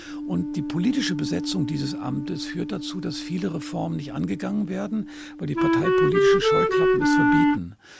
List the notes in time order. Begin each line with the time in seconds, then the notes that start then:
0.00 D4
5.54 E4
5.82 F#4
6.11 G4
6.41 A4
6.69 F#4
6.98 D4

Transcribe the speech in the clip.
Und die politische Besetzung dieses Amtes führt dazu, dass viele Reformen nicht angegangen werden, weil die parteipolitischen Scheuklappen es verbieten.